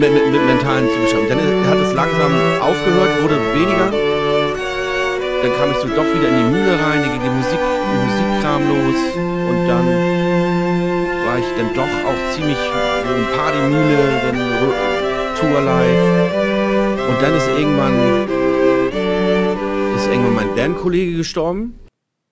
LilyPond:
<<
  \new Staff \with { instrumentName = "violin" } { \time 4/4 \tempo 4 = 92 a'8 b'8 cis''4 d''4 e''4 | fis''4 e''4 d''4 fis''4 | d''4 e''4 fis''4 g''4~ | g''2 a''2~ |
a''2. g''8 f''8 | e''4 f''4 g''8 f''8 e''4 | d''2 e''4 d''4 | c''4 d''4 b'2 | }
  \new Staff \with { instrumentName = "violin" } { \time 4/4 e'4 a'2 b'8 cis''8 | d''4 cis''4 a'4 cis''4 | b'4 a'2 b'4~ | b'4 c''2.~ |
c''2 f''8 e''8 d''4 | c''2 d''4. c''8~ | c''4 b'4 c''4 b'4 | g'4 a'4 g'2 | }
  \new Staff \with { instrumentName = "viola" } { \time 4/4 cis'8 d'8 e'4 fis'4 g'4 | a'4. g'8 fis'2~ | fis'4 e'4 d'2~ | d'4 e'4 f'2~ |
f'2. g'4~ | g'4 a'4 g'4. a'16 ais'16 | a'4 g'2~ g'8 f'8 | e'4 d'2. | }
  \new Staff \with { instrumentName = "cello" } { \time 4/4 a2 fis4 e4 | d4 a,4 d4 ais4 | b4 cis'4 d'4 b4 | g4 c'4 f2~ |
f4 f'8 e'8 d'8 c'8 b4 | c'8 ais8 a4 b4 c'4 | f4 g4 c4 g4 | c4 fis4 g2 | }
>>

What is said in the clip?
mit, mit, mit, mentalen zu beschreiben. Und dann hat es langsam aufgehört, wurde weniger. Dann kam ich so doch wieder in die Mühle rein, dann ging die Musik, Musikkram los und dann war ich dann doch auch ziemlich so in Partymühle, dann Tour live. Und dann ist irgendwann, äh, ist irgendwann mein Bandkollege gestorben.